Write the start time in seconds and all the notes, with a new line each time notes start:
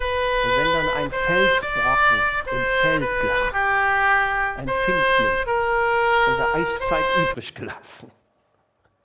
0.00 B4
1.12 C5
1.61 D5
2.46 C5
3.00 B4
3.52 G4
4.66 C5
5.46 A#4
6.80 C5